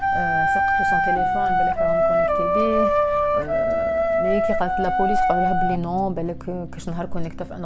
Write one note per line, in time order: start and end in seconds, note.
0.00 1.15 G5
1.15 1.73 F#5
1.76 2.28 E5
2.28 3.43 D5
3.46 4.62 E5
4.63 5.76 F#5